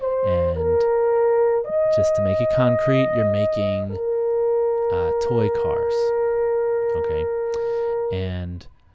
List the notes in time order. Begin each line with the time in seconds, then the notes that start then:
0.00 C5
0.56 A#4
1.64 D#5
3.89 A#4